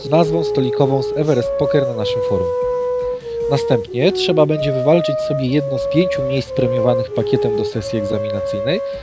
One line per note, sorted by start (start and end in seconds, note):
0.00 1.29 G#4
1.30 1.92 C#5
1.92 3.21 B4
3.22 3.86 A#4
3.88 4.49 F#4
4.49 5.46 D#5
5.47 6.44 C#5
6.47 7.08 C5
7.08 7.72 G#4
7.73 9.02 C#5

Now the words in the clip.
z nazwą stolikową z Everest Poker na naszym forum. Następnie trzeba będzie wywalczyć sobie jedno z pięciu miejsc premiowanych pakietem do sesji egzaminacyjnej